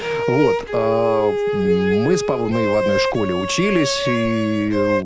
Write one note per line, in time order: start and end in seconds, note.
0.00 0.62 A#4
0.67 2.51 G#4
2.51 3.13 C5
3.14 4.70 C#5
4.71 5.02 C5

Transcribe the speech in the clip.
Вот. А, мы с Павлом мы в одной школе учились, и